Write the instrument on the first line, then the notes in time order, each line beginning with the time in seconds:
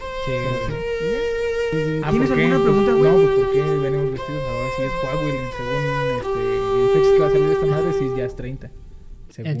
viola
0.00 C5
0.69 A#4
2.06 G4
4.17 C5
5.52 B4
6.22 G4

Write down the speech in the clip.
Sí, Pero güey. sí, y ya. ¿Y Ah, ¿Tienes alguna Pues, pregunta, güey? no, pues ¿por qué venimos vestidos? Ahora sí es Huawei, según este, en fechas que va a salir esta madre, sí ya es 30. En Según.